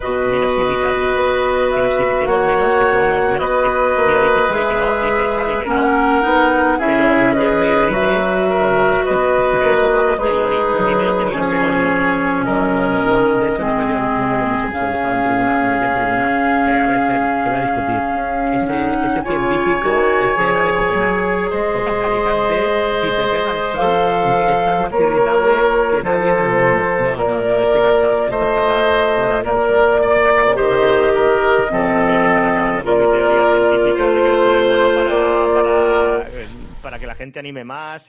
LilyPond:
<<
  \new Staff \with { instrumentName = "flute" } { \time 4/4 \tempo 4 = 53 dis''4. e''8 fis''4 dis''4 | e''4 fis''4 e''8 dis''8 e''4 | dis''4 b'4 cis''4 dis''4~ | dis''4 f''2.~ |
f''8 fis''8 gis''2 dis''4~ | dis''4 f''4 cis''4 c''4 | d''4 dis''4 d''4 dis''4~ | dis''4 d''4 c''4 d''4 | }
  \new Staff \with { instrumentName = "oboe" } { \time 4/4 b'2 cis''4 b'4~ | b'4 ais'4 gis'8 b'4 ais'8 | b'4 dis'4 gis'4 ais'4 | gis'1~ |
gis'4 cis''2 c''4~ | c''2 ais'4 a'4 | ais'4 c''4 ais'8 d''8 c''8 ais'8 | a'4 ais'4 c''4. ais'8 | }
  \new Staff \with { instrumentName = "clarinet" } { \time 4/4 fis'1 | gis'4 cis'8 dis'8 e'8 gis'8 fis'4~ | fis'4 gis'4 cis'2 | c'4 cis'2.~ |
cis'8 dis'8 f'8 fis'8 gis'2~ | gis'4 a'4 f'2~ | f'2. g'4 | c'4 f'2. | }
  \new Staff \with { instrumentName = "bassoon" } { \time 4/4 b,4 b4 ais4 b8 ais8 | gis4 ais8 b8 cis'4 fis4 | b8 ais8 gis8 fis8 f4 fis8 dis8 | gis4 cis2. |
cis'4 cis8 dis8 f8 fis8 gis4~ | gis4 f4 ais4 f4 | ais4 a4 ais4 dis4 | f4 ais4 a4 ais4 | }
>>